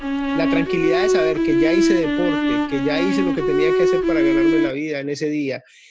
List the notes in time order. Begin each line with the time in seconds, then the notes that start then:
0.00 C#4
0.65 F#4
1.35 E4
2.02 D4
2.68 C#4
3.38 F#4
4.02 E4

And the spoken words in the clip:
la tranquilidad de saber que ya hice deporte, que ya hice lo que tenía que hacer para ganarme la vida en ese día